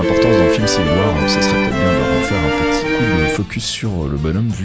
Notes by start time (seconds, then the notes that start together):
0.00 A3 E4 A4 C5
0.58 B3 D4 G4 D5
0.84 A3 A4
1.14 G3 B4 G5
1.69 A3 C4 C5 E5
1.99 F5
2.27 A#3 D4 A#4
2.81 D#3 D#4 G5